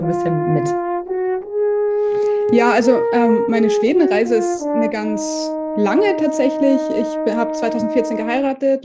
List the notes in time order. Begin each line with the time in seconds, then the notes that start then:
0.01 F4
1.06 F#4
1.41 G#4
2.80 A#4
3.51 G#4
3.87 F#4
4.24 F4
4.59 D4
4.92 D#4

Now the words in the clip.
ein bisschen mit. Ja, also ähm, meine Schwedenreise ist eine ganz lange tatsächlich. Ich habe 2014 geheiratet